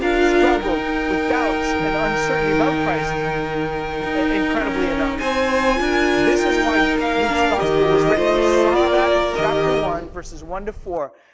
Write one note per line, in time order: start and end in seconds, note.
0.00 0.61 D4
0.00 0.59 F4
0.00 5.19 A#4
0.00 0.60 F5
0.60 5.75 D#4
0.60 1.79 D#4
0.60 5.18 G5
1.79 4.02 D#3
4.03 4.59 D#4
4.59 5.18 C#4
5.18 5.79 C4
5.18 5.78 C5
5.18 6.37 G#5
5.75 6.38 D4
5.75 6.64 F4
5.82 8.16 A#4
6.37 6.98 D#4
6.37 6.96 G5
6.67 7.26 D#4
6.98 7.57 A#3
6.98 7.59 F5
7.28 7.57 D4
7.57 8.17 D#3
7.57 8.15 G4
7.57 8.74 D#5
8.15 8.73 A3
8.15 9.34 F4
8.15 8.76 C5
8.73 9.32 A#3
8.73 9.96 A#4
8.73 9.34 D5
9.35 9.97 D#3
9.35 9.96 G4
9.35 9.94 D#5